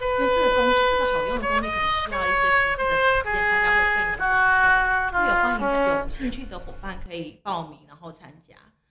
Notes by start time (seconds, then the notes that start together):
0.00 B4
1.41 C#5
1.61 D#5
2.11 C#5
2.77 C5
3.24 G#4
4.18 F#4
5.12 F4
5.59 C#4